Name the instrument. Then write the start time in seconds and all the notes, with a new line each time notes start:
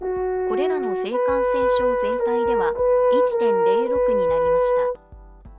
horn
0.01 F#4
1.11 B4
2.19 A#4
2.75 B4
3.30 A#4
3.85 B4